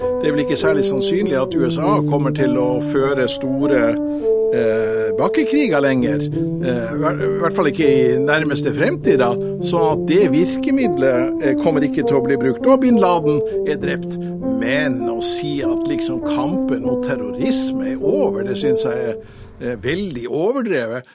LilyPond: \new Staff \with { instrumentName = "tuba" } { \time 4/4 \tempo 4 = 100 b4 g4 fis8 e8 d4 | d'4 cis'4 d'4 a4~ | a2 d8 e8 f8 d8 | g4 a4 d4 g4 |
f16 a16 f8 c'4 f'8 e'8 d'8 c'8 | ais4 c'8 ais8 a8 g8 f4 | c'4 f'4 e'4 d'8 c'8 | b4 c'4 g4 a4 | }